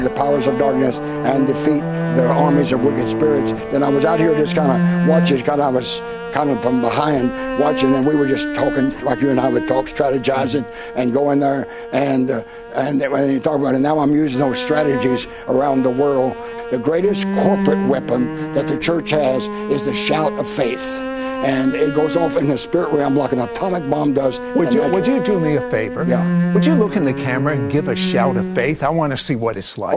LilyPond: \new Staff \with { instrumentName = "cello" } { \time 4/4 \tempo 4 = 67 a4 d4 e4 a,4 | a4 f4 ais2 | c'4 d'4 dis'4 ais4~ | ais1 |
b4 ais2 g4 | dis4 gis2 c'4 | cis'4 ais2 b4~ | b4 f4 cis4 fis4 | }